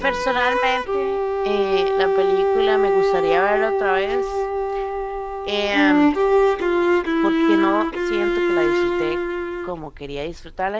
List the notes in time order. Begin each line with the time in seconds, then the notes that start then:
0.00 B4
0.86 G4
5.73 D4
6.14 G4
6.60 F4
7.05 E4
7.94 F4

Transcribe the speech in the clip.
personalmente, eh, la película me gustaría verla otra vez, em, porque no siento que la disfruté como quería disfrutarla